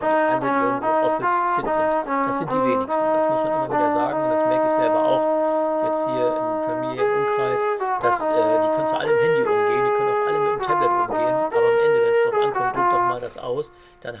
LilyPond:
\new Staff \with { instrumentName = "trombone" } { \time 4/4 \tempo 4 = 146 dis'4 cis'4 dis'4 f'4 | dis'4 cis'4 c'4 dis'4~ | dis'4 d'4 dis'2~ | dis'1~ |
dis'4 gis'2 fis'8 f'8 | dis'2 ais'4 gis'4~ | gis'4.~ gis'16 fis'16 f'4 dis'4 | ais'2 gis'8 fis'8 f'4 | }